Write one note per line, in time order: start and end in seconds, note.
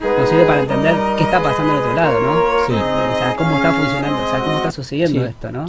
0.00 0.67 G#3
0.00 0.67 B3
0.00 0.65 D#4
0.00 0.68 G#4
0.67 1.35 G3
0.67 1.34 D#4
0.67 1.32 A#4
0.67 2.03 D#5
1.32 2.00 G#3
1.32 2.02 G#4
1.32 2.00 B4
2.00 2.68 A#3
2.00 2.70 F4
2.00 2.71 A#4
2.00 2.69 C#5
2.68 3.35 C4
2.68 3.36 D#4
2.68 3.37 D#5
2.74 4.37 G#4
3.36 4.04 C#4
3.36 4.02 F5
4.02 4.71 G#3
4.02 4.71 C4
4.02 4.69 D#5
4.37 4.71 F#4